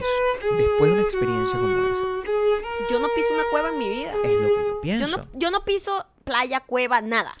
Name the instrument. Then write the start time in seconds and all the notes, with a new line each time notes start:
violin
0.00 B4
0.41 G#4
1.12 F#4
2.26 G#4
2.62 A#4
4.10 G#4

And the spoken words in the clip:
es, después de una experiencia como esa, Yo no piso una cueva en mi vida. es lo que yo pienso. Yo no, yo no piso playa, cueva, nada.